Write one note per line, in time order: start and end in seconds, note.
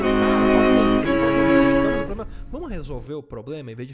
0.00 1.02 G#2
0.00 1.04 C4
0.00 1.02 F#4
0.00 1.04 D#5
1.04 2.06 C#3
1.04 2.07 C#4
1.04 2.06 E4
1.04 2.07 C#5